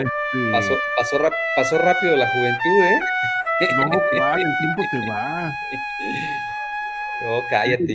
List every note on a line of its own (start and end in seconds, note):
0.04 1.29 D5
1.29 1.73 E5
1.73 2.15 F#5
2.15 2.58 G5
2.59 3.00 A5
3.00 3.43 F#5
3.45 3.88 E5
3.90 4.32 D5
4.32 4.75 F#5
4.77 7.77 G#5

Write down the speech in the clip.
Este... Pasó, pasó, pasó rápido la juventud, ¿eh? No, ¿cuál? El tiempo se va. No, cállate,